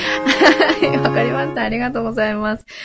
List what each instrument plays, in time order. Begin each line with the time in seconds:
0.00 double bass G#3, clarinet D#4, saxophone G#4, violin C5
0.79 double bass C#3, clarinet F4, violin C#5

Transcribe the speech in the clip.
はい、わかりました。ありがとうございます。